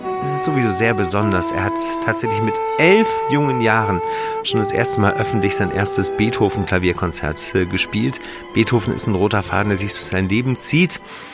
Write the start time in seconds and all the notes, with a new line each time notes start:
0.01 F#4
1.15 E4
2.22 A4
4.46 G4
6.68 F4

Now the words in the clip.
ist es sowieso sehr besonders. Er hat tatsächlich mit elf jungen Jahren schon das erste Mal öffentlich sein erstes Beethoven-Klavierkonzert äh, gespielt. Beethoven ist ein roter Faden, der sich durch sein Leben zieht.